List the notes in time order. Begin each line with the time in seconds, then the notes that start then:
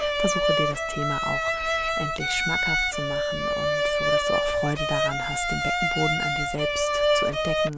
0.00 D5
0.75 E5
2.19 F#5
2.92 D5
4.76 D#5
5.10 F5
6.58 D5
7.32 D#5